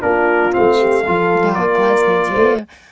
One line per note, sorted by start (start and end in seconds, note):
0.00 0.54 A#3
0.00 0.51 D4
0.00 0.78 F4
0.00 0.52 A#4
0.51 1.07 A3
0.51 1.03 C4
0.51 1.54 F5
0.78 1.04 G4
1.06 1.56 F3
1.06 2.59 F4
1.06 1.54 A4
1.54 2.33 A#3
1.54 2.31 A#4
1.54 2.56 D5
2.31 2.59 A3
2.31 2.56 C5